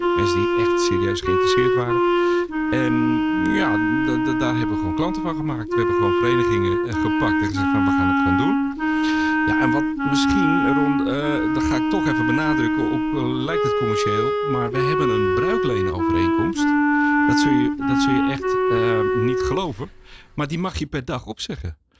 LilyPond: \new Staff \with { instrumentName = "clarinet" } { \time 4/4 \tempo 4 = 98 f'2 fis'4 f'4 | dis'1~ | dis'4~ dis'16 f'2 dis'8.~ | dis'16 cis'2 dis'4.~ dis'16~ |
dis'16 cis'2 dis'4.~ dis'16~ | dis'2 gis'2 | fis'2 e'4 d'4~ | d'4 cis'4 fis'2 | }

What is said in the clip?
Mensen die echt serieus geïnteresseerd waren. En ja, daar hebben we gewoon klanten van gemaakt. We hebben gewoon verenigingen eh, gepakt en gezegd van we gaan het gewoon doen. Ja, en wat misschien rond, eh dat ga ik toch even benadrukken, ook al lijkt het commercieel, maar we hebben een bruikleenovereenkomst. Dat zul je, dat zul je echt eh, niet geloven, maar die mag je per dag opzeggen.